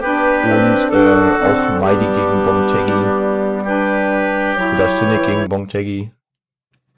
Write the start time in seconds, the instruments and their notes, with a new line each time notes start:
0.00 bassoon B3, saxophone D4, oboe G4, clarinet B4
0.49 bassoon C4
0.89 bassoon D4, oboe F#4, clarinet A4
1.37 bassoon D3, saxophone C4
1.81 bassoon G3, saxophone B3, oboe D4, clarinet G4
3.64 saxophone D4, oboe G4, clarinet B4
4.56 bassoon F#3, saxophone E4, clarinet C#5
5.01 bassoon E3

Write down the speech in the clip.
Und äh, auch Mighty gegen Bong Teggy oder Cynic gegen Bong Teggy.